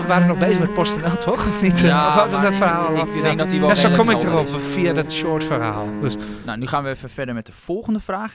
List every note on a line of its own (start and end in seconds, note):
0.00 0.33 F3
0.33 0.66 F#3
0.66 1.00 G#3
1.00 1.33 A#3
1.36 1.65 G#3
1.65 1.99 F3
2.04 2.34 A#3
2.34 2.68 G3
2.70 3.03 D#3
3.04 3.37 G#3
3.40 3.72 F#3
3.72 4.03 F3
4.03 4.36 D#3
4.40 5.04 C#3
5.04 5.72 D#3
5.74 6.42 G#2